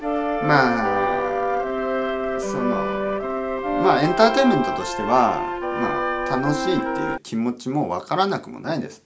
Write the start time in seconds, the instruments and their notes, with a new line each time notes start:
0.00 bassoon D4, clarinet A4, oboe D5, flute F5
0.40 bassoon C4
0.80 bassoon B3, clarinet G4, flute G5
1.23 flute F5
1.58 bassoon C4, oboe C5, flute E5
2.41 bassoon G3, oboe B4, flute D5
3.19 bassoon C4, oboe C5, flute E5
3.62 bassoon D4, flute F5
4.00 bassoon E4, flute G5
4.79 bassoon F4, clarinet F4, flute A5
5.59 bassoon B3, oboe D5, flute G5
6.41 bassoon C4, clarinet E4, oboe C5
6.84 oboe A#4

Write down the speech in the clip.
まあそのまあエンターテインメントとしてはまあ楽しいっていう気持ちも分からなくもないです。